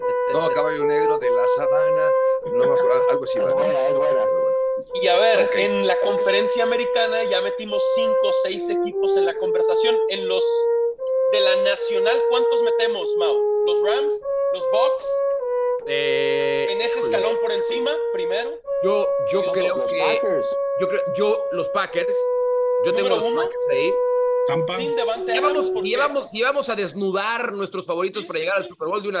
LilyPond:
\new Staff \with { instrumentName = "horn" } { \time 4/4 \tempo 4 = 74 b'4 a'8 b'8 c''4 b'4 | c''2 b'2~ | b'4. c''4 f'8 g'8 a'8~ | a'8 ais'4 c''4 ais'4. |
gis'4. cis''8 c''8 cis''8 b'8 ais'8~ | ais'2. cis''4~ | cis''2. b'4~ | b'8 ais'8 b'4. ais'8 fis'4 | }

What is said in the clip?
No, Caballo Negro de la Sabana. No me acuerdo, algo así. Es buena, es buena. Pero bueno. Y a ver, en la conferencia americana ya metimos cinco o seis equipos en la conversación. En los de la nacional, ¿cuántos metemos, Mau? ¿Los Rams? ¿Los Bucks? Eh, en ese escalón por encima, primero. Yo, yo creo los que. Packers. Yo creo, yo, los Packers. Yo tengo los Packers ahí. Tampa. Sin vamos, y vamos, a desnudar nuestros favoritos para llegar al Super Bowl de una